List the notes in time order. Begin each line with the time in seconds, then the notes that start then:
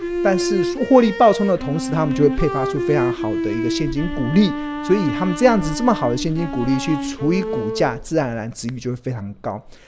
0.00 F4
0.77 A#4
1.58 C4
2.37 G4
2.76 F4
3.17 E4
3.96 D4
6.35 C#4
7.18 A3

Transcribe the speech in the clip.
但是获利暴冲的同时，他们就会配发出非常好的一个现金股利，所以他们这样子这么好的现金股利去除以股价，自然而然值率就会非常高。